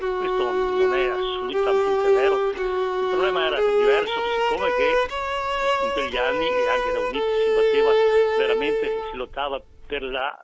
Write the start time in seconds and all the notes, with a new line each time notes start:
0.00 F#4
1.52 G4
2.57 F#4
3.55 G#4
4.06 A#4
4.57 B4
5.09 C#5
6.12 B4
7.13 A4